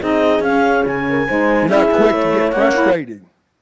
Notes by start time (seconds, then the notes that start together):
0.00 C4 D#4 G#4 D#5
0.39 C#4 F5
0.86 C#3 G#5
1.09 A#4
1.27 G#3 D#4 C5
1.68 C#4 E4 G#4 E5
1.91 B3
2.10 A3 C#5
2.51 A#3 C#4 F#5
2.73 E4